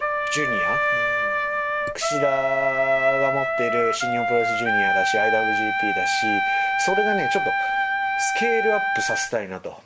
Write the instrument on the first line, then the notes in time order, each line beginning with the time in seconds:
trumpet
0.00 D5
2.01 E5
3.99 F5
4.65 G5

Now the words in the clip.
ジュニア？櫛田が持っている新日本プロレスジュニアだし IWGP だし それがねちょっとスケールアップさせたいなと。